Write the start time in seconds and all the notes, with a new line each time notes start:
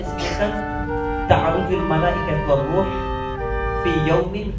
0.00 D4 A4 F#5
0.86 A#3 A#4 G5
1.27 A3 C5
1.69 G3 G4 D5 A#5
2.54 C4 D#5 A5
3.36 A#3 D5 G5